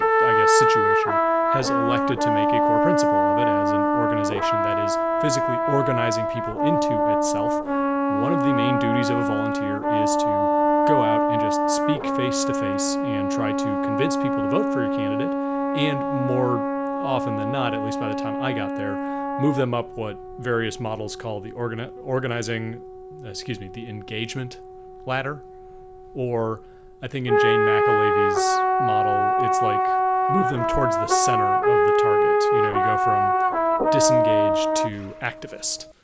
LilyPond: \new Staff \with { instrumentName = "trombone" } { \time 4/4 \tempo 4 = 55 a'4 e'8 cis'8 d'2 | e'2 d'4 cis'4~ | cis'4 d'2 cis'4~ | cis'1~ |
cis'2 fis'2~ | fis'1~ | fis'4 gis'4 fis'2 | e'8 fis'8 gis'4 fis'8. e'16 dis'4 | }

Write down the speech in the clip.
I guess, situation has elected to make a core principle of it as an organization that is physically organizing people into itself. One of the main duties of a volunteer is to go out and just speak face to face and try to convince people to vote for your candidate. And more often than not, at least by the time I got there, move them up what various models call the organi- organizing, excuse me, the engagement ladder. Or I think in Jane McAlevey's model, it's like move them towards the center of the target. You know, you go from disengaged to activist.